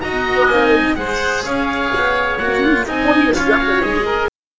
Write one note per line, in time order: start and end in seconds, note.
0.00 0.48 D#4
0.00 0.49 F#4
0.00 0.97 D#5
0.00 0.47 A#5
0.47 0.96 C4
0.47 0.95 D#4
0.47 0.95 G#5
0.95 1.44 G#3
0.95 2.38 G#4
0.95 1.44 C5
0.95 1.43 F#5
1.44 1.91 C#4
1.44 2.86 C#5
1.44 2.38 F5
1.95 2.38 B3
2.38 2.86 A#3
2.38 2.63 F#4
2.38 2.85 F#5
2.63 2.85 F4
2.85 3.35 C4
2.85 3.33 D#4
2.85 3.34 D#5
2.85 3.34 G#5
3.34 3.83 C#4
3.34 3.61 F4
3.34 4.05 C#5
3.34 3.82 F5
3.61 3.82 F#4
3.82 4.28 G#3
3.82 4.28 G#4
3.82 4.28 D#5
4.05 4.28 A#4